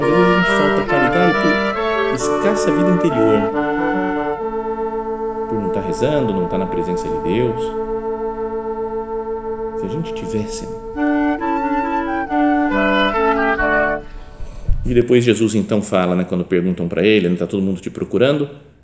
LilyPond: <<
  \new Staff \with { instrumentName = "flute" } { \time 4/4 \tempo 4 = 137 d''4 e''4 f''4 e''4~ | e''4 d''2 e''4 | fis''2 e''2~ | e''1~ |
e''1~ | e''1~ | e''4 fis''4 a''4. g''8 | fis''4 e''2 d''4 | }
  \new Staff \with { instrumentName = "oboe" } { \time 4/4 ais'2 a'8 d''4. | cis''4 a'2.~ | a'1~ | a'1~ |
a'1~ | a'1~ | a'1~ | a'4 b'4 a'8 g'8 fis'4 | }
  \new Staff \with { instrumentName = "clarinet" } { \time 4/4 f'4 g'4 f'8 a'8 ais'4 | a'8 g'8 fis'2 cis'4 | d'2 cis'2~ | cis'1~ |
cis'1~ | cis'1~ | cis'4 d'4 e'8 d'8 e'4 | d'2 cis'4 a4 | }
  \new Staff \with { instrumentName = "bassoon" } { \time 4/4 ais4 g4 d4 g4 | a4 d4 d'4 a4 | d8 e8 fis8 d8 a2~ | a1~ |
a1~ | a1~ | a4 d'4 cis'2 | d'4 g4 a4 d4 | }
>>